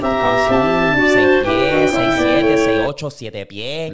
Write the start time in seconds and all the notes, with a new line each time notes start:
0.00 C4 G4 E5 A#5
0.21 B3
0.48 C4 A5
0.93 D4 F#4 D5
1.21 C5
1.43 E4 G4 B4 G5
1.69 D4 F#4
1.90 C#4 E4 E5
2.17 B3 D5
2.40 A3 C#5